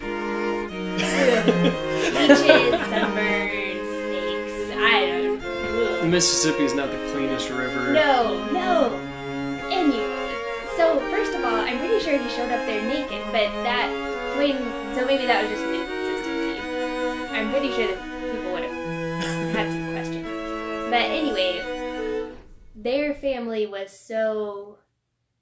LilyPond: <<
  \new Staff \with { instrumentName = "violin" } { \time 4/4 \tempo 4 = 86 ais'4 dis''2 cis''4 | dis''4 c''4.~ c''16 gis'4 f''16~ | f''8. cis''4 dis''4 f''4 dis''16~ | dis''8. f''2. g''16~ |
g''8. gis''2 dis''4 f''16~ | f''8. fis''2.~ fis''16~ | fis''2~ fis''8. gis''4~ gis''16~ | gis''4 e''4 fis''2 | }
  \new Staff \with { instrumentName = "violin" } { \time 4/4 f'4 ais'4 c''4 gis'4 | ais'4 gis'2~ gis'8. c''16~ | c''8. ais'4 gis'2~ gis'16~ | gis'4.~ gis'16 cis''4. c''8 ais'16~ |
ais'8. c''2. cis''16~ | cis''4.~ cis''16 b'4 ais'4 b'16~ | b'8. cis''4 b'2~ b'16~ | b'4 cis''2 b'8 a'8 | }
  \new Staff \with { instrumentName = "viola" } { \time 4/4 d'4 dis'4 gis'8 fis'8 f'4 | dis'2~ dis'8. c'4 f'16~ | f'4.~ f'16 dis'4 cis'4 c'16~ | c'8. cis'4 gis'4 ais'8 gis'8 g'16~ |
g'16 f'8 dis'2 gis'4~ gis'16~ | gis'8. cis'4 dis'8 e'8 fis'8 e'8 dis'16~ | dis'8. cis'8 fis'8 dis'4 e'4~ e'16~ | e'2. dis'4 | }
  \new Staff \with { instrumentName = "cello" } { \time 4/4 gis4 fis4 f8 dis8 cis4 | g4 gis2~ gis8. a16~ | a8. ais4 c'4 cis'4 gis16~ | gis8. cis4 cis'8 c'8 ais4 dis'16~ |
dis'16 cis'8 c'8 ais8 c'4 gis4 cis'16~ | cis'16 b8 ais4 b8 cis'8 dis'8 cis'8 b16~ | b8. ais4 b4~ b16 e4~ | e4 a2 b4 | }
>>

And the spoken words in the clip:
leeches, sunburns, snakes. I don't. The Mississippi is not the cleanest river. No, no. Anyway, so first of all, I'm pretty sure he showed up there naked, but that Twain. So maybe that was just an inconsistency. I'm pretty sure that people would have had some questions. But anyway, their family was so.